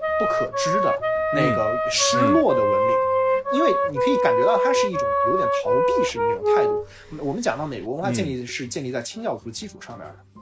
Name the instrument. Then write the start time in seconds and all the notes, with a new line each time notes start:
saxophone
0.00 D#5
0.50 C#5
1.00 D#5
1.96 C#5
2.46 C5
3.42 C#5
3.94 B4
4.90 C#5
5.62 B4
6.14 A#4
6.38 G#4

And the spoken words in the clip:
不可知的那个失落的文明。因为你可以感觉到它是一种有点逃避式的那种态度。我们讲到美国文化建立是建立在清教徒基础上面的，